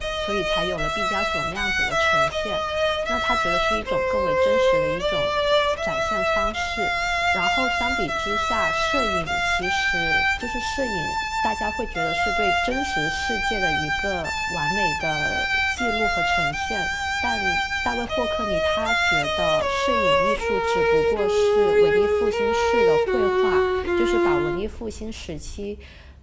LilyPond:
\new Staff \with { instrumentName = "violin" } { \time 4/4 \tempo 4 = 78 dis''4 e''4 fis''8 e''8 dis''4 | e''4 c''4. d''4 e''8~ | e''8 f''2 e''4. | f''8 g''4 a''2 f''8~ |
f''8 g''2 a''4 g''8~ | g''8 f''4 g''2 dis''8~ | dis''8 f''8 dis''8 cis''4 ais'4 gis'8~ | gis'4 ais'4 fis'4 f'4 | }